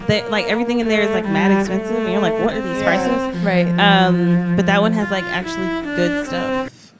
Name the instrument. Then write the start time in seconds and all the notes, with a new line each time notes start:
cello
0.00 A#3
0.83 A3
1.24 G3
1.66 A3
2.50 C4
3.33 F3
5.00 F4
5.43 E4
5.83 D4
6.25 C4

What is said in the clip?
That like everything in there is like mad expensive, and you're like, what are these Yeah. prices? right. Um, but that one has like actually good stuff.